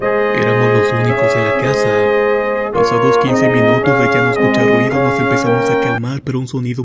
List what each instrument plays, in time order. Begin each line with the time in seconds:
0.00 tuba G#3, trombone G#4, horn C5, trumpet D#5
1.07 tuba C#4, horn C#5, trumpet E5
1.62 tuba G#3, horn C5, trumpet D#5
2.73 tuba A#3, trombone F4, horn A#4, trumpet C#5
3.26 tuba C4, trombone D#4, horn G#4, trumpet D#5
3.81 trombone C#4, tuba C#4, trumpet F5
4.35 trombone G#3, tuba C4, trumpet D#5
4.90 tuba C#4, trombone C#4, trumpet F5
5.44 tuba A#3, horn A#4, trumpet G5